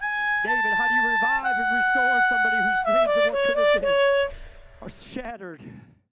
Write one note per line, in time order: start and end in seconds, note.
0.00 0.46 G#5
0.46 1.41 A5
1.42 2.84 F#5
2.84 3.06 E5
3.06 3.30 D5
3.32 3.55 C#5
3.55 3.79 D5
3.82 4.29 C#5